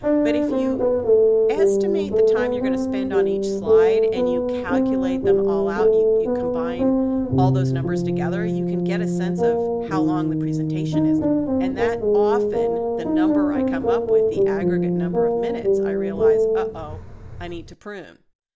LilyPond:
\new Staff \with { instrumentName = "tuba" } { \time 4/4 \tempo 4 = 115 d'4 c'8 b8 a4 g4 | a8 b8 c'4 g4 a4 | b4 c'4 g4 a4 | b4 c'4 c4 f4~ |
f2 ais4 dis4~ | dis4 dis'8 d'8 c'8 ais8 gis4 | ais4 dis'8 d'8 c'8 ais8 a8 g8 | f4 ais4 g4 a4 | }